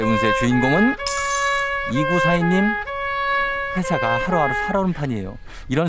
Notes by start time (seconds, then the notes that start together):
0.00 C5
0.49 G#4
0.98 C#5
1.94 C5
2.39 G#4
2.85 C#5
3.82 C5
4.29 G#4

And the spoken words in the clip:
운세 주인공은 2942님 회사가 하루하루 살얼음판이에요. 이런